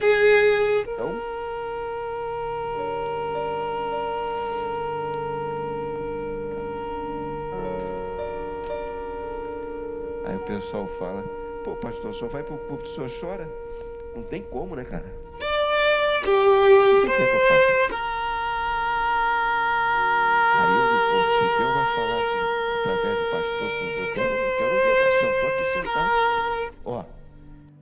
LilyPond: \new Staff \with { instrumentName = "violin" } { \time 4/4 \tempo 4 = 72 gis'4 ais'2.~ | ais'1~ | ais'1~ | ais'1~ |
ais'2~ ais'8 d''4 g'8~ | g'8 c''4 ais'2~ ais'8~ | ais'1~ | ais'4 c''2 ais'4 | }